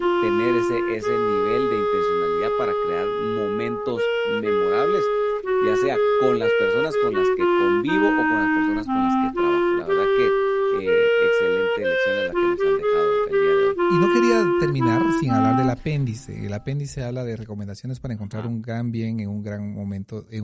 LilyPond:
\new Staff \with { instrumentName = "clarinet" } { \time 4/4 \tempo 4 = 122 f'2 gis'2~ | gis'1 | ais'4 gis'2 fis'4 | gis'4 ais'4 gis'8 fis'8 f'4 |
dis'2 c'4 f'4 | g'2 ais'2 | c''4 f'8 g'8 gis'4 g'4 | f'2 e'4 c'4 | }